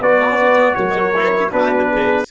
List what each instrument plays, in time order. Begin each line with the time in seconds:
0.00 tuba B3, trombone F#4, horn B4, trumpet D5
0.74 tuba F#3, horn A#4, trumpet C#5
1.14 trombone E4
1.51 tuba B3, trombone D4, horn F#4, trumpet B4
1.91 horn G#4